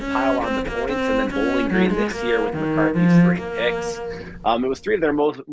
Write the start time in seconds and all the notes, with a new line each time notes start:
0.00 C#4
0.44 C4
0.67 A#3
0.88 C4
1.30 C#4
1.70 F#3
1.89 G#3
2.11 A#3
2.53 D#3
2.94 F3
3.36 A#3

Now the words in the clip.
pile on the points, and then Bowling Green this year with McCarthy's three picks. Um, it was three of their most